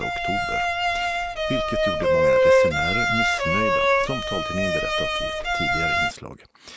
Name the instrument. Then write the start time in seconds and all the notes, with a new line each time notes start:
violin
0.00 F5
1.35 D#5
2.02 C5
2.70 F5
3.38 C#5
4.06 D#5
5.44 F5